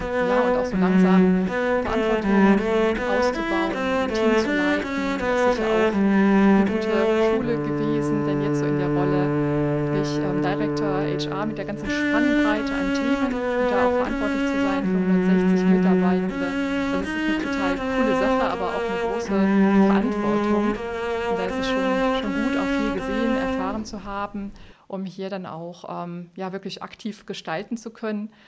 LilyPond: \new Staff \with { instrumentName = "cello" } { \time 4/4 \tempo 4 = 81 b4 fis4 b8 a8 g8 a8 | b8 e'8 c'8 a8 d'8 cis'8 b8 a8 | g4 a4 d2~ | d1 |
d'4 cis'4 b4 cis'4 | fis2 cis'4 dis'8 cis'8 | c'4 ais4 g4 gis4 | ais4 c'4 cis'4 c'4 | }